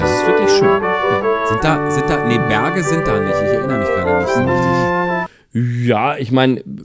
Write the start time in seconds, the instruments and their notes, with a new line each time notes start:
0.00 tuba B3, trombone D4, horn F#4, trumpet B4
0.23 tuba A3
0.40 tuba G3, horn G4
0.60 trombone E4, trumpet C#5
0.78 tuba F#3, trombone F#4, horn A4, trumpet D5
1.01 tuba G3, horn B4
1.21 tuba A3, trombone E4, horn A4, trumpet C#5
1.58 tuba D3, trombone F#4
1.65 trumpet D5
2.83 tuba G3, trombone G4, horn B4
3.01 tuba A3, horn C5
3.25 tuba B3, horn D5
3.44 tuba G3
3.62 tuba C4, horn C5
3.68 trumpet E5
3.85 tuba A#3
4.03 tuba A3, trombone D4, trumpet F5
4.22 tuba G3, trombone E4, trumpet G5
4.46 tuba F3, trombone F4, trumpet A5
5.07 trombone E4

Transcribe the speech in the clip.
Das ist wirklich schön. Ja. Sind da, sind da, nee, Berge sind da nicht. Ich erinnere mich gerade nicht so richtig. Ja, ich meine,